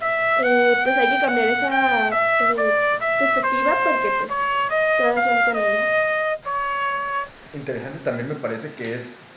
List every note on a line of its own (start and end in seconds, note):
0.00 0.43 E5
0.43 0.86 F#5
0.86 1.27 G5
1.27 1.70 F#5
1.70 2.11 G5
2.11 2.54 E5
2.57 2.99 D5
3.00 3.43 E5
3.43 4.28 C5
4.29 4.69 C#5
4.69 5.12 D#5
5.15 5.54 F5
5.54 6.39 D#5
6.45 7.30 C#5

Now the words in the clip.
eh, pues hay que cambiar esa eh, perspectiva porque pues todas van con ella. Interesante también me parece que es